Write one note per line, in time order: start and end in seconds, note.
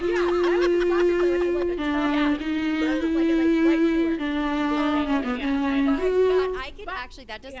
0.00 1.78 F4
1.78 2.38 D4
2.40 3.00 D#4
3.00 4.18 E4
4.18 5.06 D4
5.06 5.21 C#4
5.23 5.38 B3
5.41 5.98 C#4
5.98 6.58 F#4